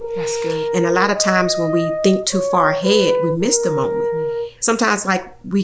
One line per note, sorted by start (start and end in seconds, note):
0.00 1.13 A#4
1.13 2.26 D#5
2.30 2.83 C#5
2.83 3.39 B4
3.40 4.53 A#4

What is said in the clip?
That's good. And a lot of times when we think too far ahead, we miss the moment. Sometimes, like, we